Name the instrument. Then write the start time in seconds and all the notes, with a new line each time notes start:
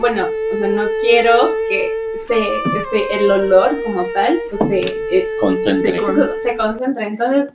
viola
0.00 A4
2.28 D5
2.84 C5
3.39 A#4
4.52 A4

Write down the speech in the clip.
bueno, o sea, no quiero que se, se el olor como tal, pues se, eh, Concentre. Se, se. Entonces,